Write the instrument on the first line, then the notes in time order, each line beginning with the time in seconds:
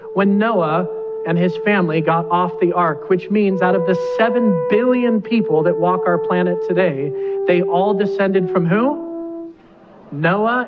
horn
0.00 A4
3.48 B4
5.22 A4
6.97 G4
8.24 F#4
8.68 E4